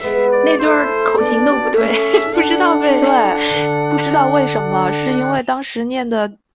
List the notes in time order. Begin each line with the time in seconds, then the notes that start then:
0.00 G#3 B3 B4 E5
0.31 D5
0.59 A3 E4 A4 C5
1.17 B3 D4 D5
1.48 G4
1.59 F#4
1.75 A3 C#4 A4 E5
2.33 D4 F#5
3.49 D3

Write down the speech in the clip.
那段口型都不对，不知道被？对，不知道为什么，是因为当时念的。